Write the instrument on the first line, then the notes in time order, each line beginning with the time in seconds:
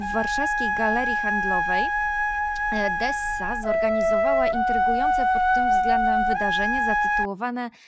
flute
0.00 G#5
3.63 E5
4.52 F#5
6.34 G#5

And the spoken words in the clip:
w warszawskiej galerii handlowej e, Dessa zorganizowała intrygujące pod tym względem wydarzenie zatytułowane